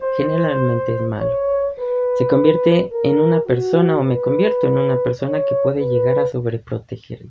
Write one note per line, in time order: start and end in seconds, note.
0.00 1.15 C5
1.18 1.75 C#5
1.77 2.90 B4
2.90 3.45 A#4
3.45 4.03 F#4
4.03 5.18 B4
5.19 5.76 C#5
5.77 6.32 B4